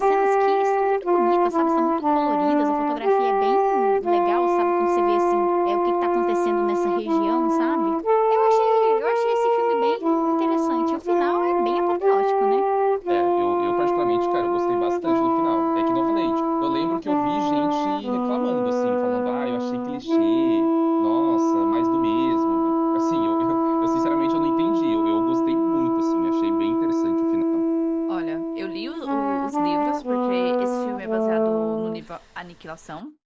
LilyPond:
\new Staff \with { instrumentName = "saxophone" } { \time 4/4 \tempo 4 = 60 g'4 f'8 e'8 d'4 g'4 | f'2. e'4 | a'4 ais'4 e'4 f'4 | g'4 f'2 e'4~ |
e'4 d'4 b2 | e'1~ | e'1~ | e'4 cis'8 d'8 b4 a4 | }